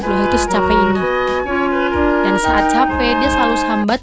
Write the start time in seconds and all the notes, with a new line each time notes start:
0.00 G#3 F4 B4 G#5
0.47 F#3 F#4 A#4 A#5
0.93 B3 D#5 G#5
1.44 C#4 F4 C#5
1.71 B4
1.90 D4 A#4
2.40 D#4 G5
2.88 G#3 C5 G#5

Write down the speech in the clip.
kuliah itu secapek ini. Dan saat capek, dia selalu sambat